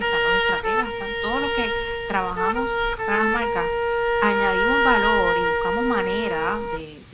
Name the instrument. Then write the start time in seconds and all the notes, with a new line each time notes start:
oboe
0.00 A#4
0.63 A4
0.83 A#4
2.36 A4
2.54 A#4
2.97 A4
3.39 A#4